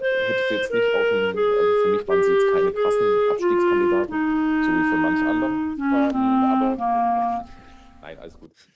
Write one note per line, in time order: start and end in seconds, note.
0.00 0.67 C5
0.69 1.34 A#4
1.34 2.01 G#4
2.07 2.72 G4
2.72 3.38 G#4
3.38 4.06 F4
4.08 5.76 D#4
5.76 6.09 C#4
6.09 6.75 C4
6.75 7.43 A#3